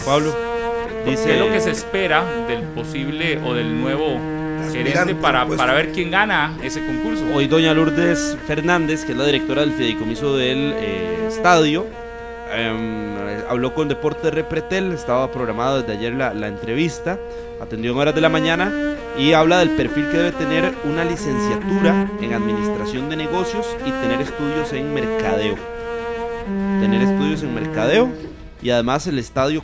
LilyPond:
\new Staff \with { instrumentName = "cello" } { \time 4/4 \tempo 4 = 68 ais4 a4 ais4 dis4~ | dis2.~ dis8 dis'8~ | dis'8 d'4 dis'2 a8~ | a4. ais2~ ais8~ |
ais1~ | ais8 c'8 d'8 ais8 dis'8 d'8 c'8 ais8 | gis8 g8 gis4 ais4 c'8 ais8 | a4 ais4 g4 dis4 | }